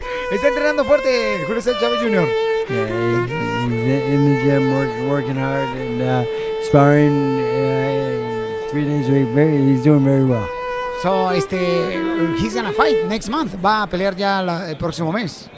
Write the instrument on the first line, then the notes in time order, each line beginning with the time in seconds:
violin
0.01 B4
0.81 C5
1.67 D5
2.04 A4
2.67 G4
2.88 F4
3.27 A#4
3.69 A4
5.35 A#4
5.78 A4
10.29 B4
11.09 A4
11.28 G4
11.52 F#4
11.93 E4
12.51 F#4
12.65 G#4
12.74 A4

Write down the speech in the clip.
Está entrenando fuerte Julio César Chávez Jr. Yeah, he- he's in the gym, work, working hard, and uh, sparring uh, three days a week. Very, he's doing very well. So, este, he's gonna fight next month. Va a pelear ya la- el próximo mes.